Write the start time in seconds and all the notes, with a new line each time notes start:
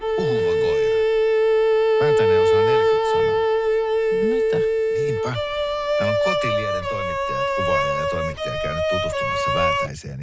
0.00 A4
5.34 D5
6.82 C#5
8.37 D#5
9.12 C#5